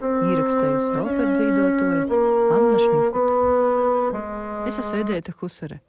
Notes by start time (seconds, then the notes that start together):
0.00 C4
1.03 C#4
2.08 A#3
3.12 B3
4.12 G#3